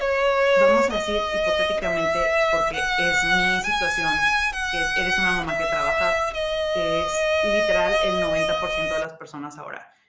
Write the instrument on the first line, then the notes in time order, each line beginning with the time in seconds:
violin
0.00 C#5
0.89 D#5
1.82 E5
2.73 F#5
3.63 G#5
4.52 F#5
5.48 E5
6.33 D#5